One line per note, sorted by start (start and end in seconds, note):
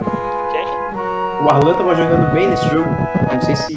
0.00 0.92 G#3
0.00 0.92 F4
0.00 0.92 B4
0.00 0.94 G#5
0.92 1.84 F#3
0.92 2.79 F#4
0.92 1.84 A#4
0.92 1.86 A#5
1.84 3.68 B3
1.84 2.77 D#5
1.84 2.09 G#5
2.10 2.76 F#5
2.76 3.24 E4
2.76 3.25 E5
2.76 3.69 G#5
3.24 3.69 D#4
3.24 3.69 D#5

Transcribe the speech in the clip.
Quem? O Arlan tava jogando bem nesse jogo. Não sei se...